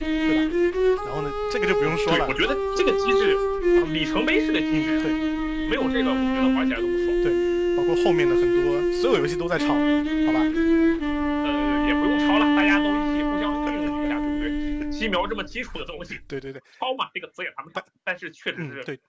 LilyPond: \new Staff \with { instrumentName = "viola" } { \time 4/4 \tempo 4 = 124 dis'4 f'8 fis'8 gis'2~ | gis'4 g'2~ g'8 f'8 | dis'1 | c'2 f'2~ |
f'2.~ f'8. d'16~ | d'8. dis'4 e'4 d'4~ d'16~ | d'1~ | d'1 | }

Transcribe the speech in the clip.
对吧？然后呢，这个就不用说，了我，觉得这个机制啊，里程碑式的机制啊，嗯，对。没有这个，我觉得玩起来都不爽。对包括后面的很多所有游戏都在抄，好吧？呃，也不用抄了，大家都一起互相运用一下，对不对？机瞄这么基础的东西，对对对，抄嘛这个词也谈不上，但是确实是，对。